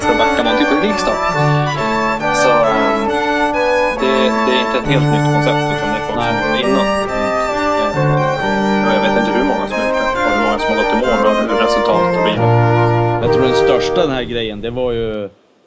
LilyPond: <<
  \new Staff \with { instrumentName = "violin" } { \time 4/4 \tempo 4 = 136 fis''4 g''4 a''4.~ a''16 b''16 | a''4 g''4 e''4 fis''4 | gis''4 a''2 fis''4~ | fis''2 g''4 ais''4 |
a''2~ a''8 g''4.~ | g''2 gis''8 g''8 f''4 | g''4 f''8 dis''8 d''4 c''4 | ais'2 g'2 | }
  \new Staff \with { instrumentName = "flute" } { \time 4/4 a'4 b'8 cis''8 d''2 | cis''4 d''4 a'2 | b'4 cis''2 a'4~ | a'2 ais'8 c''8 d''4 |
dis''4 d''4 c''4 ais'4~ | ais'2 c''4. ais'8~ | ais'4 c''4 ais'4. a'8 | f'2 dis'2 | }
  \new Staff \with { instrumentName = "trombone" } { \time 4/4 d'2~ d'8 e'8 fis'4 | e'4 d'4 e'4 d'4~ | d'4 e'2 d'4~ | d'2. g'4~ |
g'2 fis'4 d'4~ | d'2 dis'4 f'4 | dis'8 d'8 c'4 f'4. dis'8 | d'2 ais2 | }
  \new Staff \with { instrumentName = "double bass" } { \time 4/4 d'8 cis'8 b4 fis4 d4 | a4 b4 cis'4 d'4 | b4 a2 d4~ | d4 d'4 ais8 a8 g4 |
c'4 d'4 d4 g4~ | g2 c'4 d'4 | dis'4 a4 ais4 f4 | ais,2 dis2 | }
>>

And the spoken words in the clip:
för att backa någonting på Kickstarter. Så ehm, det, det är inte ett helt nytt koncept utan det är folk Nej. som gjort det innan. Mm. Eh, och jag vet inte hur många som har gjort det och hur många som har gått i mål och hur resultatet har blivit. Jag tror den största den här grejen, det var ju